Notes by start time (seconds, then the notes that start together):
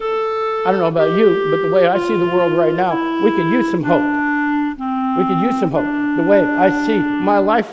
0.00 A4
0.97 G4
1.90 F4
2.87 E4
3.81 D4
4.76 C4
5.72 D4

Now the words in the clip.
I don't know about you, but the way I see the world right now, we could use some hope. We could use some hope the way I see my life